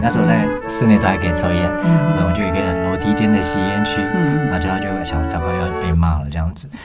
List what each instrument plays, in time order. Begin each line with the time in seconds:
0.00 bassoon B3, clarinet D4, oboe F#4, flute B4
0.33 oboe G#4
0.60 bassoon A3, clarinet E4, oboe A4, flute C#5
0.91 bassoon G3
1.21 bassoon F#3, clarinet D4, flute D5
1.80 bassoon G3, oboe B4, flute E5
2.37 bassoon A3, clarinet C#4, oboe A4
2.97 bassoon D3, clarinet D4, flute F#5
4.76 bassoon D4
5.05 bassoon C#4, clarinet E4
5.37 bassoon B3, clarinet F#4, oboe D5
5.63 bassoon A3, oboe C#5